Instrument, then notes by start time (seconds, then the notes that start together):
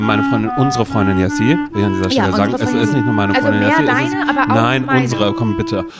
clarinet
0.00 C#4
0.42 B3
0.86 C#4
1.25 D4
1.70 E4
2.14 C#4
2.56 D4
5.06 E4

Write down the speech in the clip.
meine Freundin, unsere Freundin Jessie, will ich an dieser Ja, Stelle unsere sagen, es ist nicht nur meine Also Freundin mehr Jessie. es deine, ist, aber auch Nein, meine. unsere, komm bitte.